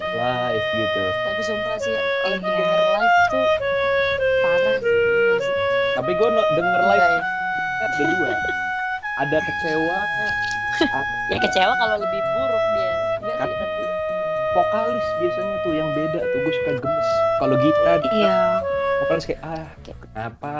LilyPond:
\new Staff \with { instrumentName = "clarinet" } { \time 4/4 \tempo 4 = 100 dis''2. cis''4 | dis''4 f''8 dis''8 cis''4 c''4 | ais'4 cis''4 dis''4 f''4 | fis''2. gis''4~ |
gis''2. fis''4 | e''2 dis''2~ | dis''2. b'4 | e''4 d''4 e''4 cis''4 | }